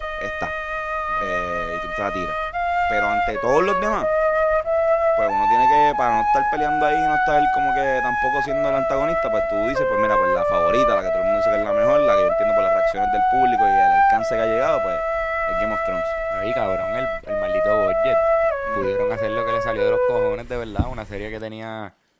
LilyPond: \new Staff \with { instrumentName = "flute" } { \time 4/4 \tempo 4 = 94 dis''1 | f''4~ f''16 cis''4 dis''4 e''8.~ | e''16 a''4 gis''4 fis''4.~ fis''16~ | fis''16 gis''4 e''2 c''8.~ |
c''16 d''4 e''4 d''4 e''8.~ | e''16 fis''4 g''4 e''4.~ e''16~ | e''2. dis''4 | e''4 cis''8 b'8 cis''4 b'4 | }